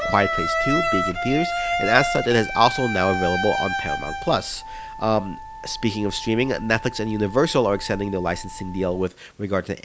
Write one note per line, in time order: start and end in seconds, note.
0.00 1.13 E5
1.14 2.27 F5
2.29 4.54 G5
4.54 9.06 A5